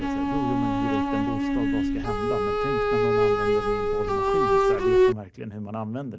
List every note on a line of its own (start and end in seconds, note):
0.00 2.04 C#4
2.04 4.08 G#4
4.08 4.76 G4
4.79 5.12 F#4